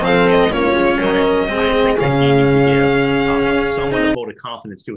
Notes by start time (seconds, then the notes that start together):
0.00 F3 C4 A4 F5
0.29 D#5
0.51 A#3 C#4 F4 C#5
0.74 G#3
1.00 F#3 A#4 D#5
1.48 G#3 C4 G#4
1.98 C#3 C#4 F5
3.43 C#4
3.90 C4 D#4 D#5